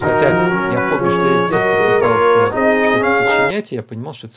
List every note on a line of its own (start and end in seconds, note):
0.00 0.27 D#3
0.00 0.50 D#4
0.00 0.99 F#4
0.00 0.75 A#4
0.28 0.52 F3
0.50 0.99 F#3
0.50 1.50 C#4
0.75 1.00 B4
0.99 1.50 F3
0.99 1.49 G#4
0.99 1.51 C#5
1.50 1.76 F#3
1.50 2.01 F#4
1.50 2.53 A#4
1.50 2.01 D#5
1.78 2.01 G#3
2.01 2.51 A#3
2.01 2.50 F4
2.01 2.51 C#5
2.50 3.04 C4
2.50 2.99 D#4
2.50 3.51 G#4
2.50 3.03 D#5
2.99 3.24 C#4
2.99 3.51 C#4
2.99 3.51 F5
3.29 3.51 D#4